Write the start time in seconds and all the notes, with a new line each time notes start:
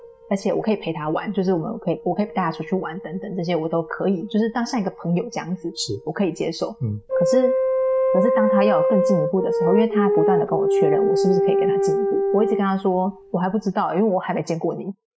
0.00 A#4
7.10 C5
9.36 A#4
9.90 G#4
10.47 G4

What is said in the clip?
而且我可以陪他玩，就是我们可以，我可以带他出去玩等等，这些我都可以，就是当像一个朋友这样子，是我可以接受。嗯，可是。可是当他要更进一步的时候，因为他不断的跟我确认我是不是可以跟他进一步，我一直跟他说我还不知道，因为我还没见过你。